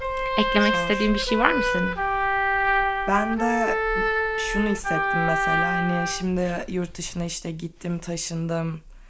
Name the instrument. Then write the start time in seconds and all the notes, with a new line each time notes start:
oboe
0.00 C5
1.27 B4
1.95 G4
3.37 A4
4.84 G4